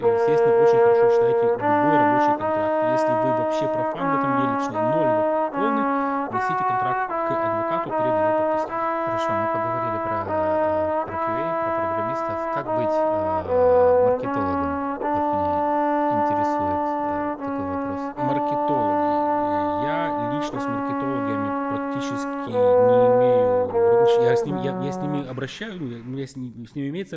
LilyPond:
\new Staff \with { instrumentName = "trombone" } { \time 4/4 \tempo 4 = 76 ais2 d'4 dis'4~ | dis'4 cis'4 dis'4 cis'4 | fis'4 e'4 dis'4 e'4~ | e'4 dis'4 e'2 |
dis'4 b4 cis'4 d'4~ | d'2 cis'4 d'4~ | d'2 cis'2~ | cis'8 b4. ais4 fis4 | }